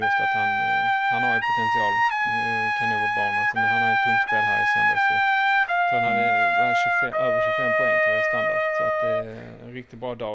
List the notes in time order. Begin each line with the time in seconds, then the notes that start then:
0.00 G5
1.42 A#5
2.10 G#5
3.55 G5
4.27 G#5
4.94 G5
5.68 F5
7.12 D#5